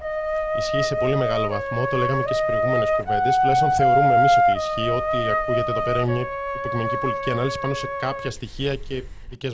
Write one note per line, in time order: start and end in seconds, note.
0.00 1.50 D#5
1.50 2.26 C#5
2.26 3.02 D#5
3.04 3.78 F#5
3.78 4.54 F5
4.54 6.06 D#5
6.07 8.35 C#5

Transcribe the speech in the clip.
Ισχύει σε πολύ μεγάλο βαθμό. Το λέγαμε και στις προηγούμενες κουβέντες. Τουλάχιστον θεωρούμε εμείς ότι ισχύει. Ότι ακούγεται εδώ πέρα είναι μια υποκειμενική πολιτική ανάλυση πάνω σε κάποια στοιχεία και δικές